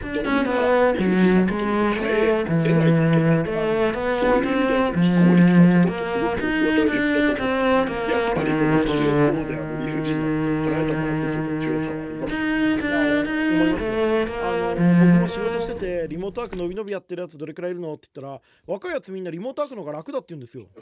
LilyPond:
\new Staff \with { instrumentName = "cello" } { \time 4/4 \tempo 4 = 122 d'8 cis'8 b4 fis4 gis4 | a4 e2 a4 | b4 c'4 f2 | ais4 dis'4 d'4 c'4 |
ais4 dis4 d4 dis4~ | dis1~ | dis4 dis'4 d'4 dis'4 | a4 ais4 f4 ais4 | }